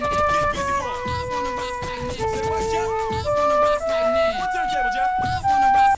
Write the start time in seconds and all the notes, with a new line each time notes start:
0.00 D5
0.55 C#5
0.80 B4
2.17 A4
3.24 D5
3.79 E5
4.31 F#5
5.43 G5